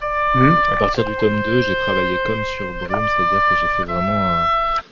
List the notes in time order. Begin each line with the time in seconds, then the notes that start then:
0.00 D5
0.96 C5
2.89 D5
3.87 E5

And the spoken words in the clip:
Hmm. À partir du tome 2, j'ai travaillé comme sur Brume, c'est-à-dire que j'ai fait vraiment un...